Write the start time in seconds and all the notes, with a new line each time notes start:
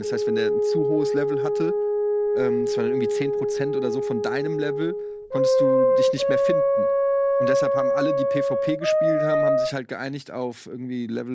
0.00 G#4
5.30 C5
6.16 C#5
8.81 D#5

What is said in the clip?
Das heißt, wenn der ein zu hohes Level hatte, ähm, das war dann irgendwie 10% oder so von deinem Level, konntest du dich nicht mehr finden. Und deshalb haben alle, die PvP gespielt haben, haben sich halt geeinigt auf irgendwie Level